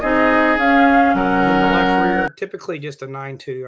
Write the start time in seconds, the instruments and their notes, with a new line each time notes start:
0.00 bassoon C4, clarinet D#4, oboe G#4, flute D#5
0.57 bassoon C#4, clarinet C#4, flute F5
1.13 bassoon F#3, oboe A#4, flute F#5